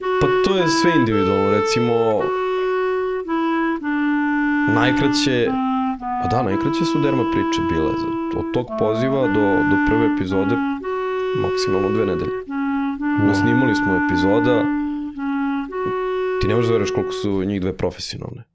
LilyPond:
\new Staff \with { instrumentName = "clarinet" } { \time 4/4 \tempo 4 = 111 fis'4 e'4 a'2 | fis'2 e'4 d'4~ | d'2 c'4 b4 | e'1 |
a4 d'2 cis'4 | fis'2. cis'4 | d'1 | cis'4 fis'2. | }